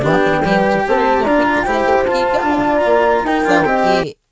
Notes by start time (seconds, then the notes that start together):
0.00 B3 D4 G4
0.09 G5
0.44 G3 G4 B4
0.87 C4 C5 A5
1.22 D4 F4 D5 A#5
1.62 E4 G4 C5 G5
2.05 F4 A5
2.43 D4 D5
2.76 A#5
2.85 A#3
3.23 D#4 A#4 G5
3.44 D4 F4
3.64 C4 G4 D#5